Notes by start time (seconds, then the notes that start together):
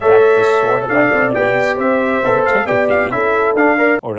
0.00 A3 A4 C#5 E5
0.88 D4 D5 F5
1.12 C4
1.33 B3 G4 G5
1.75 C4 C5 E5
2.23 B3 A4
2.45 A3 F5
2.66 B3 G4 D5 G5
2.89 F5
3.10 C#4 E4 A4 E5
3.54 D4 F5
3.77 A#4 D5